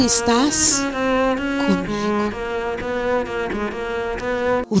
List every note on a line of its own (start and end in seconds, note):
0.00 0.47 A#3
0.48 0.71 D#4
0.71 0.93 C#4
0.93 1.37 C4
1.37 1.84 C#4
1.86 2.31 G#3
2.31 2.78 A#3
2.80 3.26 B3
3.26 3.49 A#3
3.52 3.71 G#3
3.71 4.18 A#3
4.19 4.64 B3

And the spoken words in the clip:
estás comigo. O